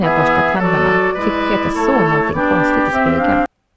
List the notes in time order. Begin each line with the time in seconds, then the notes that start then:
0.00 E3 B3 G#4 E5
0.55 F#3 F#4 A4
0.61 D5
1.13 G#3 E4 B4
1.74 A3 A4 C#5
2.33 B3 D4 G4 D5
2.91 C4 E5
3.18 D4 F5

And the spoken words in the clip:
jag borstade tänderna tyckte jag att jag såg någonting konstigt i spegeln.